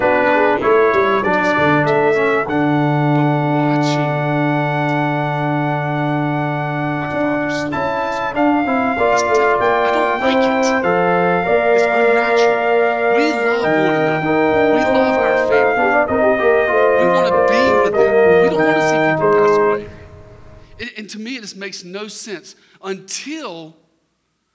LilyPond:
<<
  \new Staff \with { instrumentName = "trumpet" } { \time 4/4 \tempo 4 = 97 b'4 cis''4 d''4 e''4 | fis''1~ | fis''1~ | fis''8 a''4 f''2 g''8~ |
g''4. f''2~ f''8~ | f''2 g''2~ | g''4 f''4 dis''2 | d''4 dis''4 g''4 c''4 | }
  \new Staff \with { instrumentName = "horn" } { \time 4/4 fis'8 gis'8 a'2.~ | a'1~ | a'1~ | a'2~ a'8 d''4.~ |
d''8 c''2 d''4.~ | d''2 dis''4 ais'4 | c''4. g'16 d''16 ais'16 g'16 ais'8 c''4~ | c''4 ais'2 gis'4 | }
  \new Staff \with { instrumentName = "trombone" } { \time 4/4 d'4 e'4 d'4. cis'8 | d'1~ | d'1~ | d'8 e'4 d'8 e'8 f'4.~ |
f'8 e'4 a'4 ais'4.~ | ais'2. dis'4~ | dis'4. d'8 dis'8 g'8 f'4~ | f'4 ais4 dis'2 | }
  \new Staff \with { instrumentName = "tuba" } { \time 4/4 b4 a8 g8 fis8 d8 a4 | d1~ | d2.~ d8 d'8~ | d'8 cis'4 d'8 c'8 ais8 a8 ais8~ |
ais8 c'4 f4 ais4.~ | ais2 dis4 dis'8 d'8 | c'8 ais8 a8 b8 c'8 ais8 a8 f8 | ais8 gis8 g8 f8 dis4 gis4 | }
>>